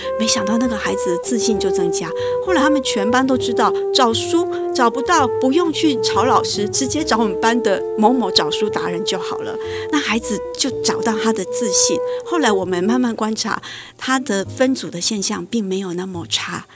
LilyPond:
\new Staff \with { instrumentName = "horn" } { \time 4/4 \tempo 4 = 147 c''2 b'4 g'4~ | g'4 b'4 c''4 b'4 | g'2 f'2 | ais'8 a'4 g'8 a'2 |
fis'8 gis'8 a'2.~ | a'1~ | a'4 b'4 a'2 | b'2 ais'4 fis'4 | }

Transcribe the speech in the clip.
没想到那个孩子的自信就增加。后来他们全班都知道，找书找不到，不用去吵老师，直接找我们班的某某找书达人就好了。那孩子就找到他的自信。后来我们慢慢观察，他的分组的现象并没有那么差。